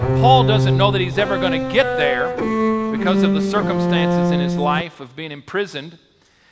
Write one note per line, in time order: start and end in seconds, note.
0.00 1.19 C3
1.21 1.78 C4
1.78 2.38 B3
2.40 2.98 A3
2.98 3.58 G3
3.60 4.80 F3